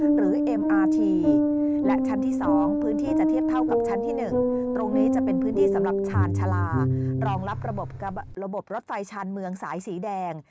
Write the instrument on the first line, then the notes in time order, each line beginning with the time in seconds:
tuba
0.00 D4
0.61 D#4
1.23 D4
1.82 C4
2.44 D4
3.06 D#4
3.68 A#3
4.30 B3
4.91 C4
5.54 G3
6.13 G2
6.72 C3